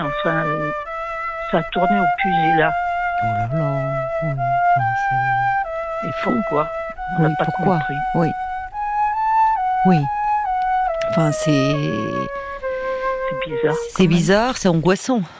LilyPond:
\new Staff \with { instrumentName = "flute" } { \time 4/4 \tempo 4 = 138 d''2 e''2 | f''4 g''4 f''2 | e''2 f''4 g''4~ | g''4 e''2. |
fis''1 | gis''4 a''4 fis''4 gis''4 | fis''4 e''4 dis''4 cis''4~ | cis''4 c''2 ais'4 | }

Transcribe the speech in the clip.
Enfin, euh, ça a tourné au pugilat. Oh là là. Oui. Enfin, c'est. Et fou. pourquoi On Oui, pas pourquoi compris. Oui. Oui. Enfin, c'est. C'est bizarre. C'est bizarre, c'est angoissant.